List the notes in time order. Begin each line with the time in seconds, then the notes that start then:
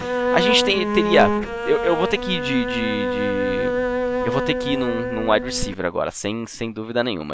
0.00 B3
0.71 G#3
1.44 A#3
2.14 B3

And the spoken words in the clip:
A gente tem, teria... Eu, eu vou ter que ir de, de, de... Eu vou ter que ir num, num, wide receiver agora, sem, sem dúvida nenhuma.